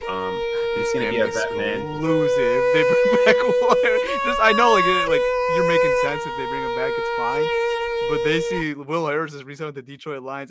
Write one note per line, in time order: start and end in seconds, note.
0.01 2.03 A#4
2.03 4.06 B4
4.06 5.07 C#5
5.07 6.08 B4
6.08 8.63 A#4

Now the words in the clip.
Um, he's be a family's vet man. gonna it if they bring back Will Harris. Just I know, like, like you're making sense if they bring him back, it's fine. But they see Will Harris is re-signed with the Detroit Lions.